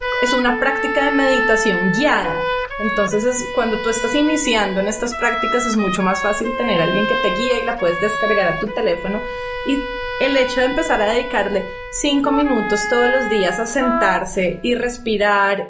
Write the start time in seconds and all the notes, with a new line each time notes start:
0.00 B4
0.46 A4
2.23 B4
2.69 C#5
3.10 B4
5.10 E5
5.77 D#5
5.98 C#5
6.43 C5
7.77 C#5
8.66 B4
12.24 A4
12.43 G#4
13.79 E4